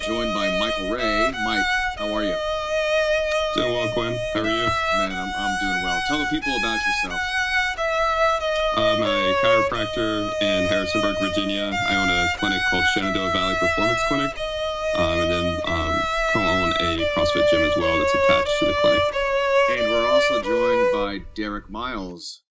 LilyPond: \new Staff \with { instrumentName = "violin" } { \time 4/4 \tempo 4 = 91 dis''4. e''8 fis''4 dis''4~ | dis''2~ dis''8. e''4 fis''16~ | fis''4.~ fis''16 gis''4 fis''4 e''16~ | e''8. dis''4 cis''4 dis''4~ dis''16~ |
dis''4.~ dis''16 f''4 fis''4 e''16~ | e''4.~ e''16 dis''2 e''16~ | e''4.~ e''16 d''4~ d''16 cis''4 | d''4 cis''4 d''4 b'4 | }